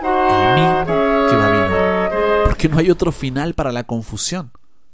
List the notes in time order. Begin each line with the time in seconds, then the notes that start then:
0.00 D#4 F#4 C5 F#5
0.84 C#4 G#4 C#5 E5
1.68 F#3 A4 D#5
2.10 G#3 G#4 C5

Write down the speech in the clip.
el mismo que Babilonia, porque no hay otro final para la confusión.